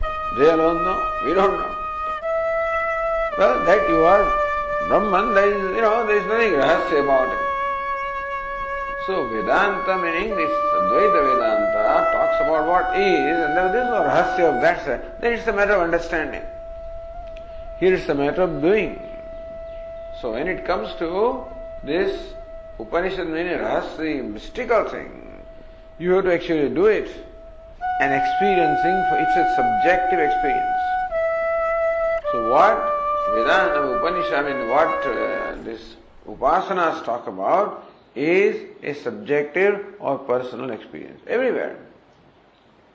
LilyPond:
\new Staff \with { instrumentName = "flute" } { \time 4/4 \tempo 4 = 54 dis''2 e''4 d''4~ | d''4 cis''2.~ | cis''4~ cis''16 d''4 e''4 fis''8.~ | fis''4~ fis''16 e''2~ e''8.~ |
e''1~ | e''1~ | e''4 fis''2. | e''4 d''2 cis''4 | }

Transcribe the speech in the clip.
They alone know, we don't know. Well, that you are Brahman, there is, you know, there is nothing rahasya about it. So Vedanta meaning this Advaita Vedanta talks about what is and there is no rahasya of that. Then it's a matter of understanding. Here it's a matter of doing. So when it comes to this Upanishad meaning rahasya, mystical thing, you have to actually do it and experiencing for it's a subjective experience. So what Vedanta Upanishad, I mean what uh, this upasanas talk about is a subjective or personal experience everywhere.